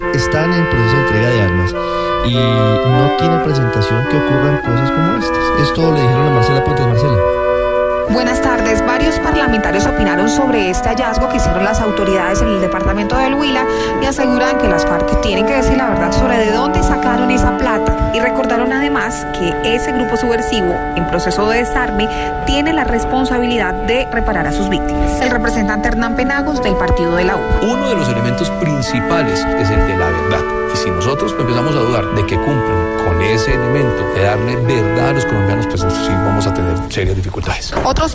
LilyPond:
<<
  \new Staff \with { instrumentName = "flute" } { \time 4/4 \tempo 4 = 52 c''4. d''8 e''8 fis''8 gis''4~ | gis''4 fis''4 d''4 e''4 | fis''4. e''8. d''4 cis''8.~ | cis''16 d''4 e''4 fis''4 e''8.~ |
e''16 fis''2.~ fis''8.~ | fis''1 | e''2 d''2 | cis''4 b'2 a'4 | }
  \new Staff \with { instrumentName = "oboe" } { \time 4/4 a'4. b'8 c''4 b'4 | e''8 d''8 cis''4 b'4 a'4~ | a'4~ a'16 b'2 a'8.~ | a'16 fis'4 a'2~ a'8.~ |
a'1~ | a'2. b'4~ | b'4 a'2 b'4 | a'2 gis'4 e'4 | }
  \new Staff \with { instrumentName = "clarinet" } { \time 4/4 f'2 g'4. fis'8 | e'4 fis'2 e'4~ | e'16 d'4 b4 e'4.~ e'16~ | e'16 d'4 cis'4 d'4. cis'16~ |
cis'16 d'2.~ d'8.~ | d'1~ | d'4 cis'4 fis'4 e'4~ | e'4 fis'4 e'8 d'8 cis'4 | }
  \new Staff \with { instrumentName = "bassoon" } { \time 4/4 f2 c'8 d'16 c'16 e'8 d'8 | cis'8 b8 ais4 b4 cis'4 | d'4~ d'16 gis2 a8.~ | a16 b4 a8 g8 fis8 g8 a8.~ |
a16 d2.~ d8.~ | d4 d'4. cis'8 b8 a8 | g4 a2 gis4 | a4 d4 e4 a,4 | }
>>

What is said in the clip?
están en proceso de entrega de armas y no tiene presentación que ocurran cosas como estas. Esto le dijeron a Marcela Puentes, Marcela. Buenas tardes. Varios parlamentarios opinaron sobre este hallazgo que hicieron las autoridades en el departamento del Huila y aseguran que las FARC tienen que decir la verdad sobre de dónde sacaron esa plata. Y recordaron además que ese grupo subversivo en proceso de desarme tiene la responsabilidad de reparar a sus víctimas. El representante Hernán Penagos del partido de la U. Uno de los elementos principales es el de la verdad. Y si nosotros empezamos a dudar de que cumplan con ese elemento de darle verdad a los colombianos, pues sí vamos a tener serias dificultades. Otros